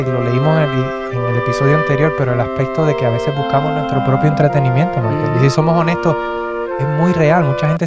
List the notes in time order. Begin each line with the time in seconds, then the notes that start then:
0.00 C4 G4 C5 E5
1.10 B3 D5
2.23 C4 C5 E5
2.78 A#3
3.33 A3 C4 F5
3.90 G3
4.44 F3 F4 A#4
5.01 A4 D#5
5.55 A#3 A#4 D5
6.66 F4 A4 C5
7.23 B4 D5